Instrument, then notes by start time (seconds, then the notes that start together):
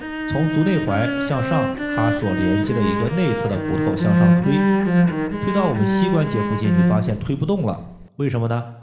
cello
0.00 D#4
0.88 C#4
1.33 C4
1.77 D4
2.22 D#4
2.67 G#3
3.08 A#3
3.54 D#3
3.99 F3
4.42 G3
4.86 F3
5.10 D#3
5.30 G#3
5.75 G3
6.19 G#3
6.63 F3